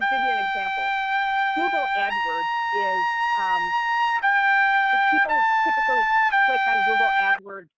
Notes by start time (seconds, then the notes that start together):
0.00 G5
2.10 A#5
4.22 G5
5.28 A5
6.31 G5